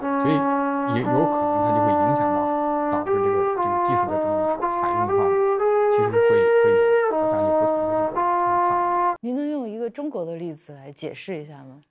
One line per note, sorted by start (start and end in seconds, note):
0.00 1.02 C#4
1.04 3.05 D4
3.05 3.56 G4
3.56 4.07 F4
4.07 4.58 D#4
4.60 5.08 F4
5.08 5.59 G4
5.59 6.10 G#4
6.12 7.10 A#4
7.10 8.12 D#4
8.14 9.16 F4